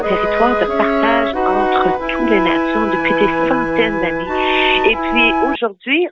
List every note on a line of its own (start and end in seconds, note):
0.00 0.67 G#3
0.00 1.30 G#4
0.00 0.69 B4
0.00 0.66 D#5
0.67 1.32 C#4
0.67 1.34 C#5
0.67 1.33 E5
1.32 1.98 D#4
1.32 1.97 F#4
1.32 5.56 B4
1.32 1.98 F#5
1.98 4.26 E4
1.98 2.96 E4
1.98 4.25 G#5
2.96 4.26 E3
4.25 4.92 D#4
4.25 4.91 F#4
4.25 4.90 A5
4.92 5.56 E4
4.92 5.56 G#5